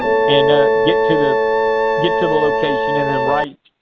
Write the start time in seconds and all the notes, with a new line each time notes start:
0.00 A3 E4 C#5 A5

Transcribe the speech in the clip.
and uh, get to the get to the location, and then write